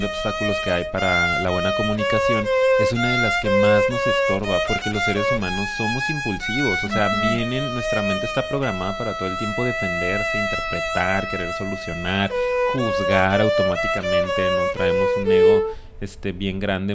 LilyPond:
\new Staff \with { instrumentName = "violin" } { \time 4/4 \tempo 4 = 122 dis''2 f''4 dis''4 | cis''4 c''4 f''4 c''4 | cis''4 dis''8 f''16 fis''16 f''8 cis''8 gis''4~ | gis''4 fis''4 e''4 dis''4~ |
dis''4. e''2~ e''8~ | e''1~ | e''4 b'4 cis''4 d''4 | e''8 d''8 cis''4 b'4 a'4 | }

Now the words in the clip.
de obstáculos que hay para la buena comunicación, es una de las que más nos estorba, porque los seres humanos somos impulsivos, o sea, Ujú. vienen, nuestra mente está programada para todo el tiempo defenderse, interpretar, querer solucionar, juzgar automáticamente, ¿no? Traemos un ego este bien grande